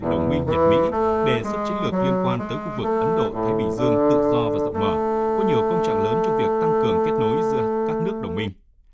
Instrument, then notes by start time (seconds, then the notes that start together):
bassoon
0.01 E2
0.46 E3
0.90 A3
1.43 G#3
1.90 F#3
2.37 G#3
2.82 A3
3.32 A2
3.76 D3
4.73 A3